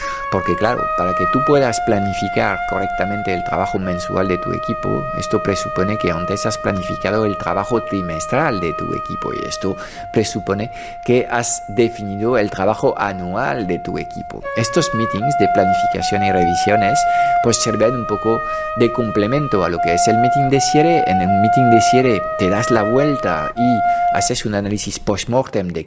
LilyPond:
\new Staff \with { instrumentName = "flute" } { \time 4/4 \tempo 4 = 79 cis''4 dis''4 f''2~ | f''4 dis''2.~ | dis''1~ | dis''4 f''2.~ |
f''2. cis''4 | f''4 fis''4 f''4 dis''4~ | dis''2 f''4 fis''4 | f''4 dis''2 f''4 | }